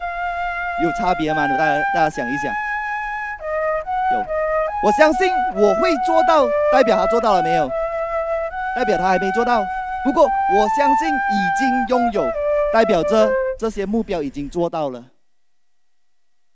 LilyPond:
\new Staff \with { instrumentName = "flute" } { \time 4/4 \tempo 4 = 141 f''2. g''4~ | g''4 gis''2. | dis''4 fis''4 dis''4 gis''4 | fis''4 e''4 fis''4 d''4 |
e''4 fis''4 e''2 | fis''1 | g''4 a''4 g''2 | f''8 e''8 d''4 e''8 d''8 c''4 | }